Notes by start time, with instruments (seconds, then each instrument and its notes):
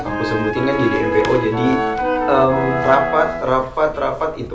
0.00 clarinet D#4, oboe C5, flute G#5
0.07 bassoon G#3
0.52 bassoon C#4, clarinet E4, oboe C#5
1.00 bassoon B3, oboe G#4
1.50 bassoon A3, oboe C#5, flute F#5
1.97 bassoon B3, clarinet D#4, oboe B4
2.20 oboe A4
2.47 bassoon E3, clarinet B3, oboe G#4, flute E5